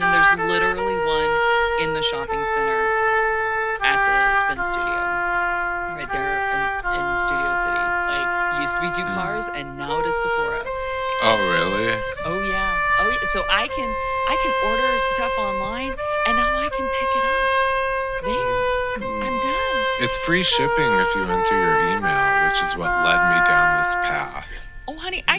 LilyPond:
\new Staff \with { instrumentName = "oboe" } { \time 4/4 \tempo 4 = 79 g'8 a'8 ais'2 a'4~ | a'4 g'4 f'2 | g'4 f'2.~ | f'4 ais'4 c''2 |
d''2 c''2~ | c''4 d''4 c''2 | b'4 c''2 ais'4 | a'4 g'4 f'2 | }